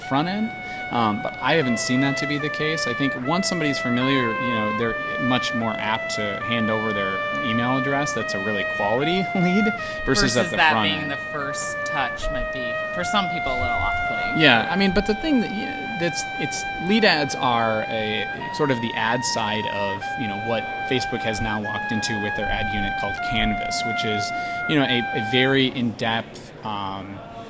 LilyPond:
\new Staff \with { instrumentName = "trumpet" } { \time 4/4 \tempo 4 = 75 fis''2 e''4 d''4 | e''4 c''4 d''4 e''4 | d''2~ d''16 dis''4 f''8.~ | f''16 dis''2 d''4 dis''8.~ |
dis''16 f''2 g''4.~ g''16~ | g''2. ais''4~ | ais''4 g''2 gis''4 | g''4 f''2 g''4 | }